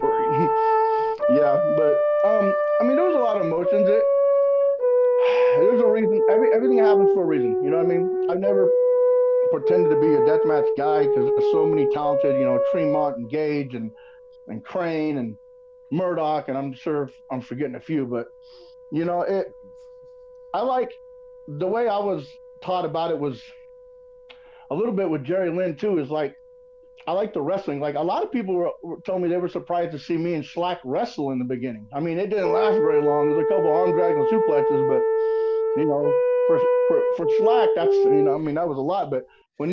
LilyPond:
\new Staff \with { instrumentName = "horn" } { \time 4/4 \tempo 4 = 50 a'4 d''2 cis''4 | b'4 a'8 g'8 fis'4 b'4 | a'4 gis'4 cis''4 b'4~ | b'1~ |
b'1~ | b'1~ | b'2. a'4~ | a'2 b'4 a'8 g'8 | }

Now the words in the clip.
great. yeah, but um, I mean, there was a lot of emotions. It there's a reason. Every everything happens for a reason. You know what I mean? I've never pretended to be a deathmatch guy because there's so many talented. You know, Tremont and Gage and and Crane and Murdoch, and I'm sure I'm forgetting a few, but you know, it. I like the way I was taught about it was a little bit with Jerry Lynn too. Is like I like the wrestling. Like a lot of people were, were told me they were surprised to see me and Slack wrestle in the beginning. I mean, it didn't last very long. There's a couple arm drags and suplexes, but you know, for for for Slack, that's you know, I mean, that was a lot. But when